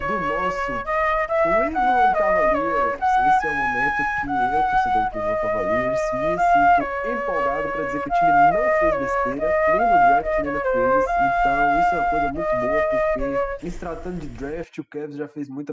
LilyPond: \new Staff \with { instrumentName = "flute" } { \time 4/4 \tempo 4 = 141 cis''2 dis''4 e''4 | fis''4 dis''4 cis''4 fis''4 | gis''2 fis''2 | dis''2. f''4 |
cis''2. f''4 | dis''4 cis''4 dis''4 f''4 | dis''8 cis''8 c''4 f''2~ | f''4 dis''2 cis''4 | }